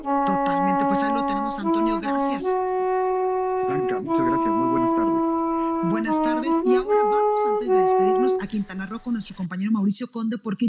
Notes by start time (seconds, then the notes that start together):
0.00 C#4
1.60 E4
2.00 C#4
2.40 F#4
4.02 E4
6.03 D#4
6.42 E4
6.61 F#4
6.84 G#4
7.63 F#4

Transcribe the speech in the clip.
Totalmente, pues ahí lo tenemos, Antonio, gracias. Blanca, muchas gracias. Muy buenas tardes. Buenas tardes. Y ahora vamos, antes de despedirnos, a Quintana Roo con nuestro compañero Mauricio Conde, porque